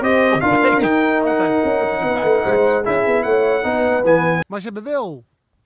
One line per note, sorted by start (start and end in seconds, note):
0.00 0.40 C4
0.00 0.41 G4
0.00 0.41 C5
0.00 0.40 D#5
0.40 0.81 D4
0.40 0.81 F4
0.40 2.03 A#4
0.40 0.81 F5
0.81 1.61 D#4
0.81 2.83 D#4
0.81 1.22 G5
1.25 2.85 F#5
1.64 2.03 C#4
2.03 2.23 B3
2.03 2.43 B4
2.23 2.43 A3
2.43 2.85 G#3
2.43 2.83 C5
2.83 3.06 C#4
2.83 3.63 E4
2.83 3.24 G#4
2.83 3.23 E5
3.06 3.25 B3
3.23 3.64 A3
3.23 3.65 C#5
3.23 4.03 F#5
3.63 4.03 B3
3.63 4.03 D#4
3.63 4.43 B4
4.03 4.43 E3
4.03 4.43 B3
4.03 4.43 G#5